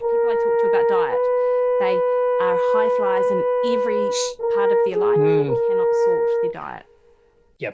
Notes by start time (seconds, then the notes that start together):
0.00 A#4
1.09 B4
4.39 A#4
4.91 G#4
5.47 A#4